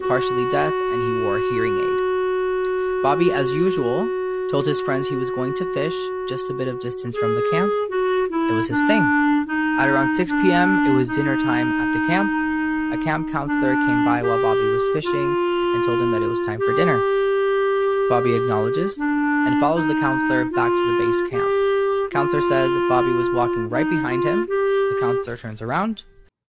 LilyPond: \new Staff \with { instrumentName = "clarinet" } { \time 4/4 \tempo 4 = 76 fis'1~ | fis'1~ | fis'4 gis'4 fis'8 e'8 d'4 | dis'4 d'4 dis'2~ |
dis'4 d'4 g'4 f'4~ | f'4 g'2. | d'4 dis'4 f'4 g'4 | f'2 dis'8 f'8 g'4 | }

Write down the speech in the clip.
partially deaf and he wore a hearing aid. Bobby, as usual, told his friends he was going to fish just a bit of distance from the camp. It was his thing. At around 6 p.m., it was dinner time at the camp. A camp counselor came by while Bobby was fishing and told him that it was time for dinner. Bobby acknowledges and follows the counselor back to the base camp. Counselor says Bobby was walking right behind him. The counselor turns around,